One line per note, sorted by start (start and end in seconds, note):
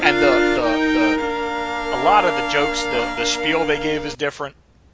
0.00 0.60 D4
0.00 0.59 F4
0.00 4.15 A#4
0.00 0.59 F5
0.59 1.19 D#4
0.59 1.20 D#4
0.59 1.17 G5
1.17 4.15 A#3
1.17 4.15 D4
1.17 4.14 F5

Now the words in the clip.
And the the the a lot of the jokes, the the spiel they give is different.